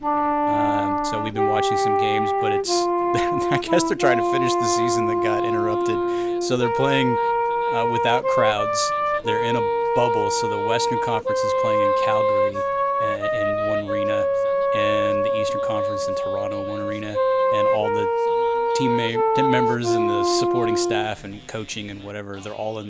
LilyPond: \new Staff \with { instrumentName = "saxophone" } { \time 4/4 \tempo 4 = 91 d'2 g'2 | f'4. e'8 f'2~ | f'2 ais'2~ | ais'8 c''8 d''4 ais'2~ |
ais'4 c''2 cis''4 | dis''4 cis''2.~ | cis''2 c''4 ais'4~ | ais'4 a'4 f'2 | }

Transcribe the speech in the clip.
Um, so we've been watching some games, but it's. I guess they're trying to finish the season that got interrupted. So they're playing uh, without crowds. They're in a bubble. So the Western Conference is playing in Calgary uh, in one arena, and the Eastern Conference in Toronto one arena, and all the team, ma- team members and the supporting staff and coaching and whatever they're all in